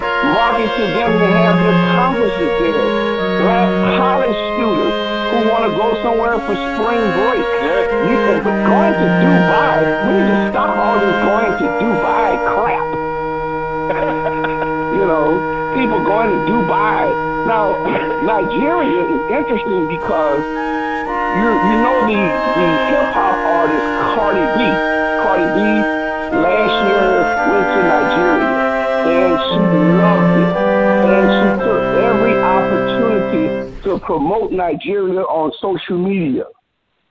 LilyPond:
<<
  \new Staff \with { instrumentName = "clarinet" } { \time 4/4 \tempo 4 = 57 cis''2. dis''4~ | dis''2 f''2 | g''2 f''2 | g''1~ |
g''2.~ g''8 gis''8 | ais''4 gis''2 g''4~ | g''4 f''2 e''4 | d''2 c''2 | }
  \new Staff \with { instrumentName = "oboe" } { \time 4/4 ais'8 c''8 cis''8 c''8 cis''2 | c''2 cis''4. c''8 | ais'2 c''4 ais'4~ | ais'1~ |
ais'1~ | ais'4 c''4 ais'2~ | ais'4 c''4 g'2 | a'4 g'8 f'8 e'2 | }
  \new Staff \with { instrumentName = "trombone" } { \time 4/4 f'4 gis'4 ais'2 | gis'2. ais'4 | dis'2. d'4 | dis'1~ |
dis'1 | f'4 dis'4 f'4 dis'4~ | dis'2 d'4 c'4~ | c'4 b4 g2 | }
  \new Staff \with { instrumentName = "cello" } { \time 4/4 ais4 f4 ais8 gis8 fis4 | gis2 cis'8 c'8 ais8 gis8 | g8 f8 dis8 g8 gis4 ais4 | dis1~ |
dis2. dis'4 | d'4 c'4 d'4 dis'4~ | dis'4 a4 b4 c'4 | f4 g4 c2 | }
>>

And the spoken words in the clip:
Market to them to have their conferences there. Black college students who want to go somewhere for spring break. Yes. You, but going to Dubai, we need to stop all this going to Dubai crap. You know, people going to Dubai. Now, Nigeria is interesting because you you know the the hip hop artist Cardi B. Cardi B last year went to Nigeria and she loved it, and she took every opportunity to promote Nigeria on social media.